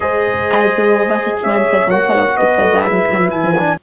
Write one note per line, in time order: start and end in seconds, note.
0.00 1.39 G#3
0.00 1.89 G#4
0.00 1.42 C5
0.00 1.39 D#5
1.42 1.89 C#4
1.42 2.37 C#5
1.42 1.89 E5
1.89 2.36 A#3
1.89 2.83 F#4
1.89 2.36 F#5
2.36 2.60 B3
2.36 3.78 B4
2.36 2.81 D#5
2.60 2.82 A3
2.81 3.06 G#3
2.81 3.54 E4
2.81 3.28 E5
3.09 3.31 F#3
3.30 3.78 E3
3.30 3.77 G#5
3.58 3.78 D4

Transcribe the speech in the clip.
Also, was ich zu meinem Saisonverlauf bisher sagen kann, ist,